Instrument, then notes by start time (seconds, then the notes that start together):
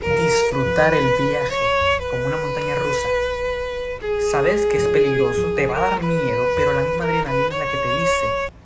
violin
0.02 A#4
0.51 B4
1.49 C#5
1.99 B4
4.01 G#4
5.74 A#4
6.02 B4
7.00 A#4
7.27 B4
7.50 C#5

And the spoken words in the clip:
disfrutar el viaje como una montaña rusa. Sabes que es peligroso, te va a dar miedo, pero la misma adrenalina es la que te dice